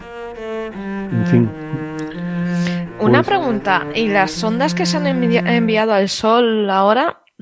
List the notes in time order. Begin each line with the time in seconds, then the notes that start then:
0.00 A#3
0.35 A3
0.74 G3
1.09 F3
1.43 D#3
2.14 F3
2.88 A#2
3.24 C3
3.62 D3
3.97 D#3
4.35 F3